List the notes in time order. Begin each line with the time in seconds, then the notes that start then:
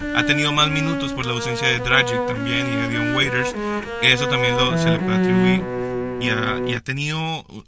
0.00 D4
0.59 C#4
1.21 A#3
1.78 B3
2.35 C#4
2.92 D4
3.24 B3
3.53 G#3
3.83 A#3
4.10 B3
4.69 E3
5.00 F#3
5.58 B2